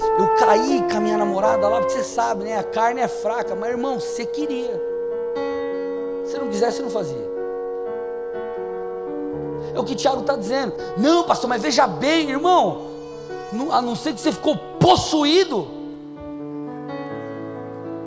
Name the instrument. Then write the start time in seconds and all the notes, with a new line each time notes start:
horn
0.00 A4
0.68 F4
1.40 C5
2.11 A#4